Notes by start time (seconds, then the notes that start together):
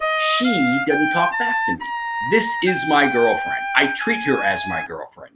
0.00 D#5
0.44 F5
0.89 G5
1.31 A5
1.79 A#5
2.65 G5
3.99 G#5